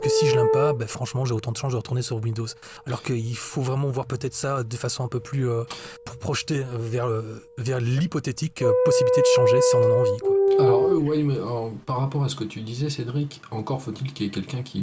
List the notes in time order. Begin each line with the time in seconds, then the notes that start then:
0.00 A4
0.77 A#4
8.60 B4
10.21 G4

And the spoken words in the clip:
que si je l'aime pas, ben franchement j'ai autant de chance de retourner sur Windows. Alors qu'il faut vraiment voir peut-être ça de façon peu plus euh, pour projeter euh, vers le- vers l'hypothétique euh, possibilité de changer si on en a envie quoi. Alors, euh, ouais, mais par rapport à ce que tu disais, Cédric, encore faut-il qu'il y ait quelqu'un qui